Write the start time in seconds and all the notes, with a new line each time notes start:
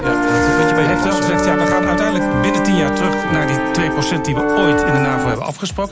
0.00 A#2 D4 F4 A#4
1.07 F#3 A4 D5
2.12 G3 G4 C5
2.74 A#4
3.21 C3 D#4 A4
4.32 D3 D4 F#4
4.83 C4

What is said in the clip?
Ja, dat is een beetje bij heeft wel gezegd, ja, we gaan uiteindelijk binnen tien jaar terug naar die 2% die we ooit in de NAVO hebben afgesproken.